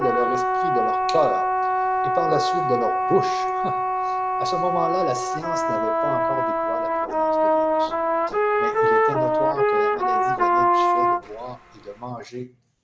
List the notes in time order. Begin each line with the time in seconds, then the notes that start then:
0.00 F#4
5.42 E4
7.09 D#4
7.90 E4
8.31 G#4
8.74 A4
9.14 D#4
9.56 G#4
9.99 F#4
10.38 F4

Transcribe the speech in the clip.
de leur esprit, de leur cœur, et par la suite de leur bouche. À ce moment-là, la science n'avait pas encore découvert la présence de virus. Mais il était notoire que la maladie venait du fait de boire et de manger